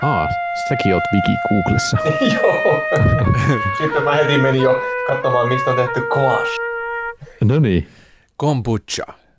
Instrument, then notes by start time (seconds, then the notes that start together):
trumpet
0.00 F5
1.94 D#5
3.23 C#5
3.90 A#4
4.58 B4
5.22 C#5
5.86 A#4